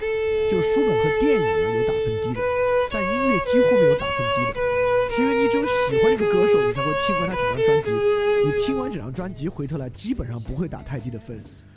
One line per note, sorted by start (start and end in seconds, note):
0.00 2.34 A4
2.34 2.89 B4
2.90 3.45 C#5
3.45 3.99 B4
3.99 4.54 C#5
4.54 5.09 B4
5.09 5.63 A#4
5.63 5.90 B4
5.90 6.18 A4
6.19 6.74 G#4
6.75 7.30 C#5
7.32 7.56 B4
7.56 7.84 A4
7.84 8.94 G#4